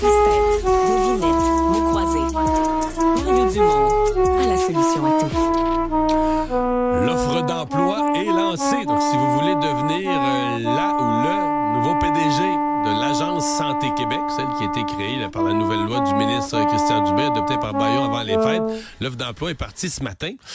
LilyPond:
\new Staff \with { instrumentName = "saxophone" } { \time 4/4 \tempo 4 = 102 gis'4 fis'4 e'2 | dis'4 e'8 fis'8 gis'4 fis'4 | e'8 dis'8 e'4 dis'4 b4~ | b4 cis'8 d'8 e'8 cis'8 d'4~ |
d'4 cis'4 d'2~ | d'1~ | d'2 e'4 cis'4 | d'2 cis'4 a4 | }